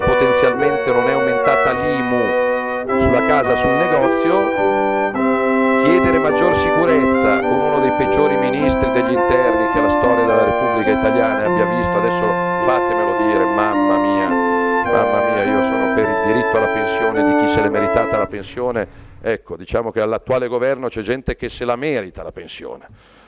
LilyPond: <<
  \new Staff \with { instrumentName = "trumpet" } { \time 4/4 \tempo 4 = 105 d''4 fis''4. e''8 dis''4~ | dis''4 e''4 dis''4 g''4~ | g''4 e''2 d''4 | e''8 f''8 g''2. |
a''2 g''2 | a''1 | ais''4 a''4 g''2 | a''4 g''4 fis''4 e''4 | }
  \new Staff \with { instrumentName = "horn" } { \time 4/4 b'4 cis''8 b'8 cis''4 b'4~ | b'4 g'8 a'8 b'2~ | b'4 g'2.~ | g'2 b'4 c''4~ |
c''4 d''2 c''4~ | c''1 | d''4 a'4 d''4 c''8 ais'8 | a'1 | }
  \new Staff \with { instrumentName = "trombone" } { \time 4/4 fis'1~ | fis'4 e'4 fis'4 g'4 | d'4 c'2 d'4 | c'4 d'2 e'4 |
f'2. e'4 | f'1~ | f'2. e'4~ | e'2 d'4 e'4 | }
  \new Staff \with { instrumentName = "tuba" } { \time 4/4 b4 ais2 b4~ | b4 c'4 b4 e'4 | g4 c'2 b4 | c'4 b4 g4 c'4 |
f'8 e'8 d'8 c'8 ais4 c'4 | f2 f'4 e'4 | d'4 c'4 ais4 c'4 | cis'2 d'4 cis'4 | }
>>